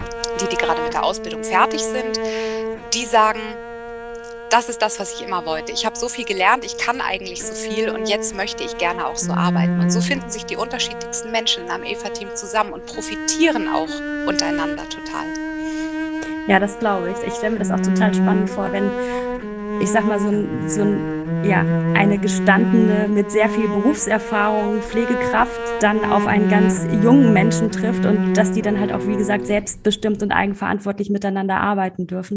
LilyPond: \new Staff \with { instrumentName = "cello" } { \time 4/4 \tempo 4 = 65 ais4 a2 ais4~ | ais1 | a4 ais4 f4 ais4~ | ais2 dis'4 d'4 |
dis'2 ais4 fis4 | b4 gis4 dis4 e4 | fis4 gis4 ais4 b8 ais8 | gis8 fis8 e4 fis4 b,4 | }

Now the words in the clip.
die, die gerade mit der Ausbildung fertig sind, die sagen, das ist das, was ich immer wollte. Ich habe so viel gelernt, ich kann eigentlich so viel und jetzt möchte ich gerne auch so arbeiten. Und so finden sich die unterschiedlichsten Menschen in einem EVA-Team zusammen und profitieren auch untereinander total. Ja, das glaube ich. Ich stelle mir das auch total spannend vor, wenn, ich sag mal, so ein, so ein ja, eine gestandene mit sehr viel Berufserfahrung, Pflegekraft dann auf einen ganz jungen Menschen trifft und dass die dann halt auch, wie gesagt, selbstbestimmt und eigenverantwortlich miteinander arbeiten dürfen.